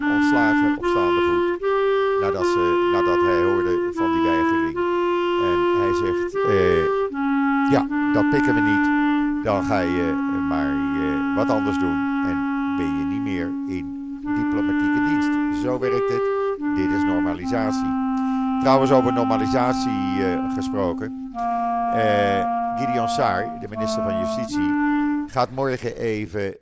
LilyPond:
\new Staff \with { instrumentName = "clarinet" } { \time 4/4 \tempo 4 = 76 d'4 f'4 g'4 f'4~ | f'4 e'4 f'2 | g'4 cis'4 d'2 | cis'1~ |
cis'2 d'2 | g'4 d'4 c'2~ | c'2. ais4~ | ais2 a4 d'4 | }